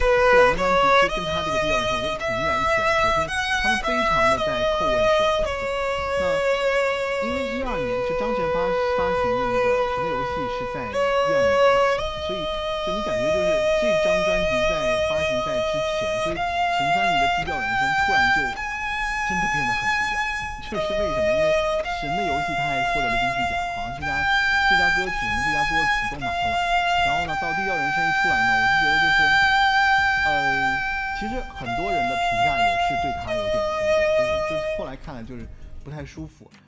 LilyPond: \new Staff \with { instrumentName = "violin" } { \time 4/4 \tempo 4 = 55 b'8 cis''8 dis''4 e''4 fis''8 e''8 | dis''4 cis''2 b'4~ | b'2 cis''4 dis''4~ | dis''2. f''4 |
g''4 gis''2 dis''4 | f''2 g''4 gis''4 | f''4 g''2.~ | g''4 f''4. dis''4. | }